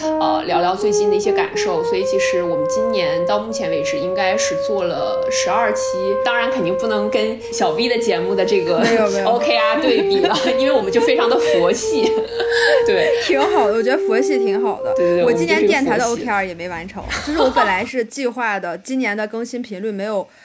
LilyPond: \new Staff \with { instrumentName = "horn" } { \time 4/4 \tempo 4 = 122 dis'4 f'8 gis'4 g'8 gis'8 ais'8 | c''2. cis''4~ | cis''2 c''2~ | c''2. ais'4~ |
ais'2. d''4 | g'4 c''4 ais'2 | a'4 ais'2 gis'4 | g'2 c''4 ais'8 gis'8 | }